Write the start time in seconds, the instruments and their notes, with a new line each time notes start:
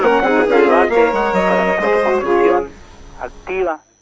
0.00 bassoon A#3, saxophone C#4, violin A#4, trumpet F#5
0.21 bassoon C4, saxophone D#4, violin G#4
0.48 bassoon C#4, saxophone F4, trumpet F5
0.65 bassoon C4, trumpet D#5
0.89 bassoon A#3, saxophone A#4, violin C#5, trumpet F5
1.13 bassoon G#3, trumpet F#5
1.32 bassoon F#3, trumpet D#5
1.79 bassoon G#3, saxophone G#4, violin C5
2.03 saxophone F#4
2.19 bassoon C#3, saxophone F4, violin G#4, trumpet C#5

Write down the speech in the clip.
los puntos de debate para nuestra reconstrucción activa